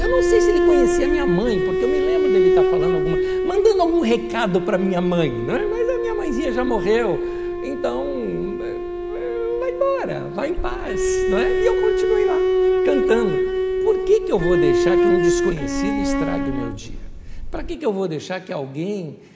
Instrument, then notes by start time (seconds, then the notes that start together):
viola
0.00 F4
1.44 F#4
3.79 F4
10.86 F#4
14.38 F4
15.57 C#4